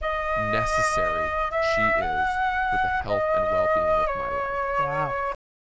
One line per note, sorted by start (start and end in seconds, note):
0.01 1.51 D#5
1.51 2.01 E5
2.01 3.02 F#5
3.07 4.07 D#5
4.07 5.34 C#5